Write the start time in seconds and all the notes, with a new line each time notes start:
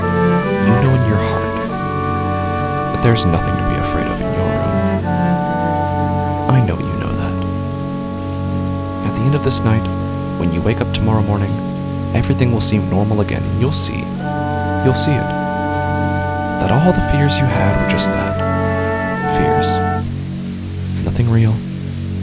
0.00 F3 A4 D5
0.42 G3 G4 B4
0.65 F#4
0.84 A3 E4 A4 C#5
1.67 D3 F#4 D5
3.37 D4
4.18 A3 C#4 E5
4.60 G3
5.00 F3 D4 F#5
5.44 E3
5.86 D3
6.69 A3 C#4 E5
14.17 D3 D4 F#5
16.67 D4
17.49 G3 B4 E5
18.34 A3 C#4 A4
19.18 D3 A3 F#5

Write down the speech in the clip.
you know in your heart that there's nothing to be afraid of in your room. I know you know that. At the end of this night, when you wake up tomorrow morning, everything will seem normal again, and you'll see, you'll see it, that all the fears you had were just that fears. Nothing real,